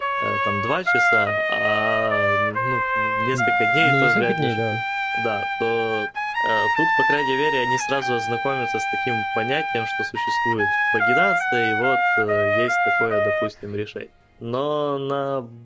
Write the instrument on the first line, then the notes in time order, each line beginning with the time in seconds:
trumpet
0.00 C#5
0.85 F5
1.26 D#5
2.09 D5
2.54 C5
3.37 F5
4.21 G5
6.14 G#5
6.34 A#5
6.76 A5
7.16 A#5
7.79 G#5
8.01 G5
10.14 A#5
10.57 G#5
10.99 F5
11.40 F#5
11.83 F5
12.27 D#5
12.67 F5
13.09 D#5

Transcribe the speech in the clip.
там два часа, а ну, несколько дней, ну, то несколько вряд ли. дней, да. Да, то э, тут, по крайней мере, они сразу ознакомятся с таким понятием, что существует пагинация, и вот э, есть такое, допустим, решение. Но на